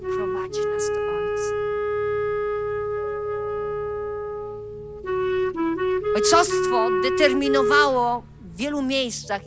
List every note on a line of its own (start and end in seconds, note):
0.00 0.48 F#4
0.48 5.04 G#4
5.04 5.52 F#4
5.54 5.76 E4
5.76 6.00 F#4
6.00 6.47 G#4
6.47 7.41 F#4
7.41 7.89 G#4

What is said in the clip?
prowadzi nas do Ojca. Ojcostwo determinowało w wielu miejscach